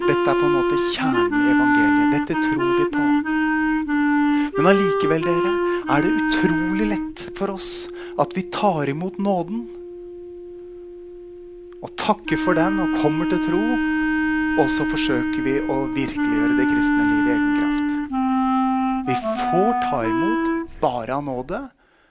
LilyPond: \new Staff \with { instrumentName = "clarinet" } { \time 4/4 \tempo 4 = 93 f'4. c'16 f'16 d'4. dis'8 | f'8 d'8 dis'4 d'4 g'4 | f'4 dis'2 f'4~ | f'1~ |
f'2. dis'4~ | dis'1~ | dis'4 d'2. | c'4. b16 a16 b4 e'4 | }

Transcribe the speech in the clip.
Dette er på en måte kjernen i evangeliet. Dette tror vi på. Men allikevel, dere, er det utrolig lett for oss at vi tar imot nåden og takker for den og kommer til tro, og så forsøker vi å virkeliggjøre det kristne livet i egen kraft. Vi får ta imot bare av nåde,